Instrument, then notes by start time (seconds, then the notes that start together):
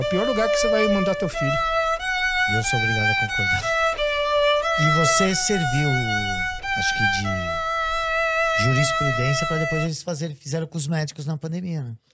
violin
0.00 D5
1.33 E5
1.99 F#5
2.63 G5
3.28 F#5
3.61 E5
3.97 D5
4.62 E5
5.29 F#5
6.62 G5
7.23 E5